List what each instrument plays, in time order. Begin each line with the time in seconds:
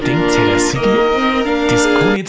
0.00 bassoon A#2, viola D4, violin F4, oboe A#4
0.73 bassoon D#3, viola A#3, violin A#4, oboe D#5
1.13 viola C4
1.44 bassoon A#3, viola D4, oboe F5
1.82 violin G#4